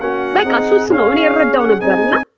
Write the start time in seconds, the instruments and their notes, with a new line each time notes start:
0.00 tuba A#3, trombone C#4, horn F#4, trumpet F#5
0.42 tuba C4, trombone D#4, horn G#4
0.89 tuba C#4, trombone C#4, trumpet F5
1.58 trumpet F#5
1.80 tuba C4, trombone D#4, trumpet G#5